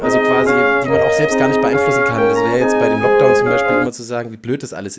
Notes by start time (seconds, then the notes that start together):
0.00 C4 D#4 G#4 D#5
0.45 C#4 F5
0.84 A#3 D#5
1.27 C4 D#4 G#4
1.72 C#4 F5
2.16 A#3 A#4 G5
2.35 A#5
2.56 C4 D#4 G#4 G#5
3.00 G#3 G#4 C5
3.43 C#4 C#5 F5
3.64 D4 C5